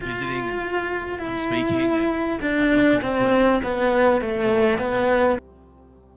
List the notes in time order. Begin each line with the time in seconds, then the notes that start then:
0.01 F4
1.18 E4
2.41 D4
3.02 C4
3.63 B3
4.21 A3
4.78 B3